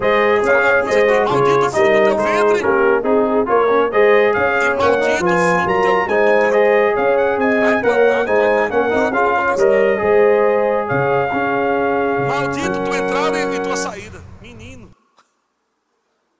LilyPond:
<<
  \new Staff \with { instrumentName = "trumpet" } { \time 4/4 \tempo 4 = 138 dis''4 f''4 dis''4 cis''4 | dis''4 c''4 ais'4 gis'4 | cis''4 dis''4 f''4 fis''4 | gis''4 ais''4 gis''4 dis''4 |
f''8 fis''8 gis''4 fis''4 gis''4 | fis''4 f''4 dis''2~ | dis''4 f''2.~ | f''4 fis''2. | }
  \new Staff \with { instrumentName = "horn" } { \time 4/4 c''4 cis''4 c''4 gis'4 | ais'4 gis'4 g'4 gis'4 | ais'4 c''4 cis''2 | b'4 ais'4 c''2 |
cis''4 dis''4 cis''4 c''4 | ais'4 gis'8 cis''4. c''4~ | c''4 cis''4 gis'2~ | gis'4 ais'2. | }
  \new Staff \with { instrumentName = "trombone" } { \time 4/4 gis'2~ gis'8 fis'8 f'4 | dis'2 cis'4 dis'4 | f'8 cis'8 gis'2 cis'8 dis'8 | f'2 dis'4 gis'4~ |
gis'2 ais'4 dis'4 | cis'8 dis'8 f'4 ais'4 gis'4~ | gis'2 cis'2~ | cis'1 | }
  \new Staff \with { instrumentName = "tuba" } { \time 4/4 gis4 cis'4 gis4 cis4 | g4 gis4 ais4 c'4 | ais4 gis4 cis'4 ais4 | f4 fis4 gis2 |
cis'4 c'4 ais4 gis4 | ais8 c'8 cis'4 g4 gis4~ | gis4 cis4 cis'2 | cis4 fis2. | }
>>